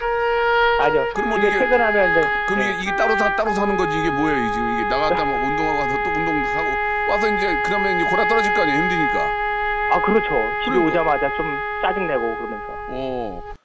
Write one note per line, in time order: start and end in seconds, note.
0.00 1.14 A#4
1.14 2.85 G#4
2.85 3.42 G4
3.44 13.53 G#4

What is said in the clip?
아니요. 그러면 이게- 퇴근하면, 네. 그럼 네. 이게, 이게 따로 사 따로 사는 거지 이게 뭐예요? 이 지금 이게 나갔다 막 운동하고 와서 또 운동하고 와서 이제 그러면 이제 골아 떨어질 거 아니에요? 힘드니까. 아, 그렇죠. 집에 그러니까. 오자마자 좀 짜증 내고 그러면서. 어.